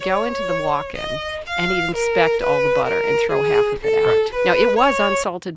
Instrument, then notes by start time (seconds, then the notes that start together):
violin
0.00 C#5
0.94 D#5
1.46 F5
1.93 A#4
2.39 B4
2.83 A#4
3.29 G#4
3.82 A4
4.32 B4
4.76 C#5